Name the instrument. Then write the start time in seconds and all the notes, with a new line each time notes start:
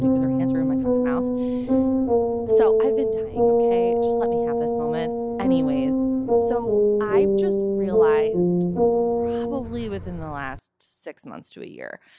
tuba
0.00 C4
0.83 B3
1.67 C4
2.07 A#3
2.47 A3
3.35 A#3
5.43 C4
6.27 A#3
6.66 G#3
7.09 G3
7.91 A3
8.33 F3
8.75 A#3